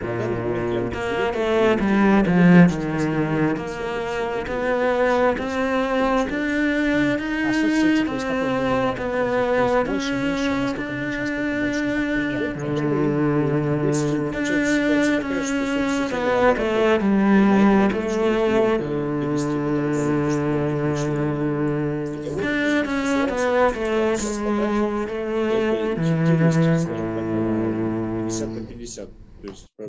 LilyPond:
\new Staff \with { instrumentName = "cello" } { \time 4/4 \tempo 4 = 67 ais,4 ais8 a8 g8 f8 dis4 | ais4 b4 c'4 d'4 | dis'4 c'4 b4 cis'4 | d'2 d2 |
d'4 cis'4 b8 a8 g4 | a4 d2.~ | d4 d'8 cis'8 b8 a8 gis4 | a4 e4 a,2 | }